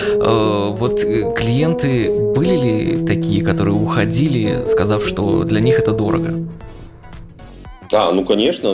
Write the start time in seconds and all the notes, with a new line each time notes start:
0.00 G#3
0.42 F#3
0.82 G#3
1.21 A#3
1.59 B3
2.01 G#3
2.44 B3
2.82 E3
4.43 B3
4.65 A3
4.83 G#3
5.04 F#3
5.23 E3
5.62 A3
6.03 E3